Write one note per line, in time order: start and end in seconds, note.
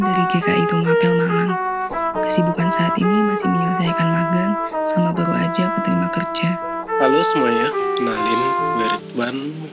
0.00 0.41 F#4
0.41 0.84 G#4
0.85 1.28 A#4
1.29 1.48 G#4
1.48 1.91 F#4
1.92 2.14 E4
2.14 2.57 D#4
2.58 3.00 E4
3.01 3.42 G#4
3.42 3.85 F#4
3.86 4.72 E4
4.72 5.14 D#4
5.15 6.87 E4
6.87 7.72 A4
7.72 8.15 G4
8.15 8.99 F4